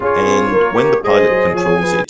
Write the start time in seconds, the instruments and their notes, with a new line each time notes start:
0.00 tuba C#4, trombone F4, horn G#4, trumpet C#5
0.24 tuba C4
0.51 tuba A#3, horn A#4
0.75 trombone G4
1.02 tuba G#3, trombone G#4, horn C5, trumpet D#5
1.29 tuba F#3
1.53 tuba F3, horn C#5, trumpet G#5
1.80 horn B4